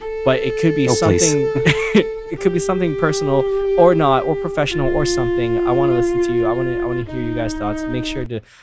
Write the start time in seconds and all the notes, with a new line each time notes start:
0.00 A4
2.36 G4
4.70 F4
7.07 D#4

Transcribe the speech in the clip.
but it could be oh, something it could be something personal or not or professional or something i want to listen to you i want to i want to hear you guys thoughts make sure to